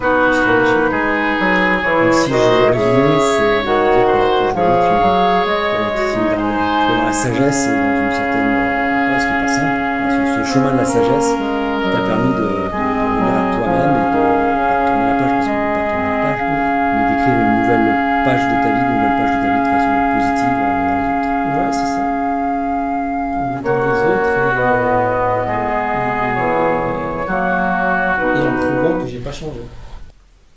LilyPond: <<
  \new Staff \with { instrumentName = "flute" } { \time 4/4 \tempo 4 = 66 b'2 cis''8 dis''8 e''4 | fis''4 f''4 dis''4 gis''4 | f''1~ | f''4 dis''2 f''4~ |
f''4 dis''4 f''2~ | f''1~ | f''2 cis''4 dis''4~ | dis''4 cis''2 b'4 | }
  \new Staff \with { instrumentName = "oboe" } { \time 4/4 fis'4 gis'4. c''8 cis''4~ | cis''8 c''8 cis''2 c''4 | gis'1 | ais'2 gis'2~ |
gis'1~ | gis'1~ | gis'2 fis'2 | gis'2 fis'2 | }
  \new Staff \with { instrumentName = "clarinet" } { \time 4/4 dis'2 e'8 fis'8 gis'4 | fis'4 gis'4. fis'16 dis'4~ dis'16 | cis'1~ | cis'2 c'4 cis'4~ |
cis'4. c'8 cis'2~ | cis'1~ | cis'2. b4~ | b2 ais4 dis'4 | }
  \new Staff \with { instrumentName = "bassoon" } { \time 4/4 b8 ais8 gis8 fis8 e8 dis8 cis4 | dis4 f8 fis8 gis2 | cis2. cis'8 c'8 | ais8 gis8 fis4 gis8 fis8 f8 dis8 |
cis4 gis4 cis2~ | cis1~ | cis2 ais4 b4 | gis4 e4 fis4 b,4 | }
>>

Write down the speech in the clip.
ce serait un échec en fait. Donc si je veux résumer, c'est de dire voilà, aujourd'hui tu, tu as essayé de trouver dans la sagesse et dans une certaine. Euh, voilà, ce qui n'est pas simple. ce, chemin de la sagesse qui t'a permis de, de, revenir à toi-même et de pas tourner la page parce qu'on ne peut pas tourner la page, mais d'écrire une nouvelle page de ta vie, des nouvelles pages de ta vie de façon positive en dans les autres. Ouais, c'est ça. On est dans les autres et, euh, et, et, en prouvant que j'ai pas changé.